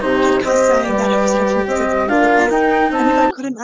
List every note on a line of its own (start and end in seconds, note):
0.00 0.42 C3
0.00 0.41 D#4
0.00 0.42 G4
0.00 0.42 C5
0.42 0.84 C4
0.42 2.08 G4
0.42 0.83 C5
0.42 0.83 D#5
0.83 1.66 G3
0.83 1.67 B4
0.83 1.66 D5
1.66 2.07 C4
1.66 2.09 C5
1.66 2.08 D#5
2.07 2.48 D4
2.07 2.49 F4
2.07 2.90 A#4
2.07 2.49 F5
2.49 3.31 D#4
2.49 2.90 D#4
2.49 2.91 G5
2.90 3.31 C4
2.90 3.31 C5
2.90 3.31 A5